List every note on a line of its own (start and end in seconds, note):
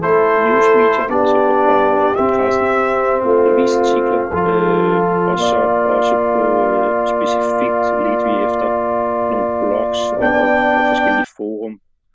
0.00 1.08 A3
0.00 1.08 E4
0.00 1.07 A4
0.00 1.09 C5
1.08 2.15 B3
1.08 2.16 D4
1.08 3.24 G4
1.08 2.15 D5
2.15 4.30 C4
2.15 3.22 C4
2.15 3.20 E5
3.20 4.29 A3
3.20 4.29 F4
3.20 10.17 F5
4.29 5.35 F3
4.29 10.20 F4
4.29 5.36 A4
5.35 10.17 A#3
5.35 11.25 D5
10.20 11.25 B3
10.20 11.25 D4
10.20 11.25 G5